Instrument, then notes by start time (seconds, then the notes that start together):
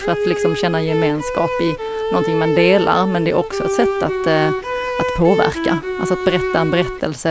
violin
0.00 G#4
0.86 A4
1.19 B4
1.77 A4
3.50 G4
4.07 F#4
4.62 B4
5.24 A4
5.54 E4
5.82 F#4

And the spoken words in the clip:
för att liksom känna gemenskap i någonting man delar men det är också ett sätt att, eh, att påverka. Alltså att berätta en berättelse